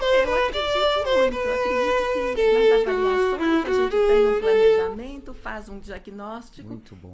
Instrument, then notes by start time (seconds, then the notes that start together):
violin
0.00 C5
0.25 B4
0.53 D5
1.04 C5
1.32 B4
2.35 A4
2.86 F#4
3.39 E4
3.67 F#4
3.90 G#4
4.42 A4